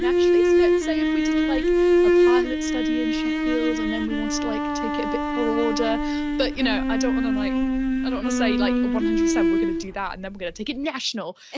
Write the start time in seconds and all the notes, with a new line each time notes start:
0.00 F4
0.81 D#4
1.63 F4
2.44 D#4
4.09 D4
6.59 C4
8.22 B3
9.00 E4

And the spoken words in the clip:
nationally so that, say if we did like a pilot study in sheffield and then we wanted to like take it a bit broader but you know i don't want to like I don't want to say like 100% we're going to do that and then we're going to take it national.